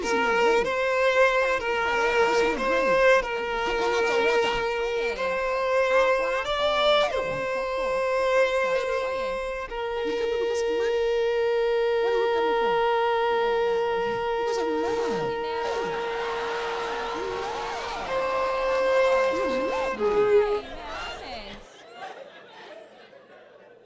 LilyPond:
\new Staff \with { instrumentName = "violin" } { \time 4/4 \tempo 4 = 93 ais'4 c''4. ais'4. | c''4 ais'2. | c''2 d''4 c''4~ | c''2. ais'4~ |
ais'1~ | ais'1~ | ais'1 | c''2. gis'4 | }